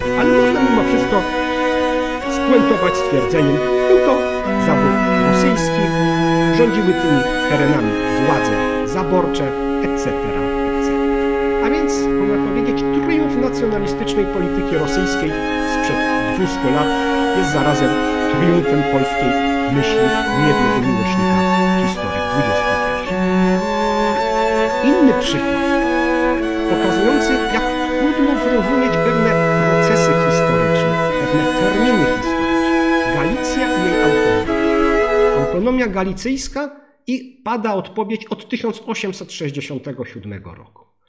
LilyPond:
<<
  \new Staff \with { instrumentName = "violin" } { \time 4/4 \tempo 4 = 54 fis''2. dis''4 | e''4 gis''4 fis''4 gis''4 | f''1~ | f''4~ f''16 fis''8 gis''4 fis''4~ fis''16~ |
fis''8. f''4 fis''4 a''4 gis''16~ | gis''8. a''2 gis''4 fis''16~ | fis''4. e''2~ e''8 | fis''4 gis''4 fis''4 e''4 | }
  \new Staff \with { instrumentName = "violin" } { \time 4/4 b'8 ais'16 b'4~ b'16 cis''4 b'4~ | b'2~ b'8. a'16 gis'4~ | gis'1~ | gis'2~ gis'8. ais'4 gis'16~ |
gis'4.~ gis'16 a'8 b'8 cis''4 d''16~ | d''8. cis''2.~ cis''16~ | cis''8. b'2.~ b'16~ | b'2~ b'8 a'8 gis'4 | }
  \new Staff \with { instrumentName = "viola" } { \time 4/4 b8 cis'8 dis'4 cis'8 fis'4. | b4 e'4. dis'4. | cis'1~ | cis'4.~ cis'16 dis'4 cis'4 dis'16~ |
dis'8. cis'2 fis'4~ fis'16~ | fis'2~ fis'8. e'4~ e'16~ | e'8. dis'4 gis'2~ gis'16 | dis'4 e'4 dis'4 e'8 gis'8 | }
  \new Staff \with { instrumentName = "cello" } { \time 4/4 b,4 b4 ais4 b4 | g8 fis8 e4 b4 c'4 | cis'2~ cis'8. cis4~ cis16~ | cis8. cis'4 c'4 ais4 c'16~ |
c'8. cis'4 a8 gis8 fis4 b16~ | b8. fis8 gis8 a8 b8 cis'8 b8 a16~ | a8. b4~ b16 e2 | b4 e'4 b4 cis'8 b8 | }
>>